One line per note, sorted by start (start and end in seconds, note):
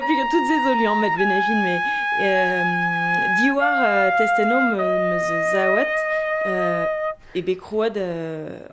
0.00 1.17 A#5
1.17 3.57 G#5
3.59 4.77 F5
4.77 7.17 D#5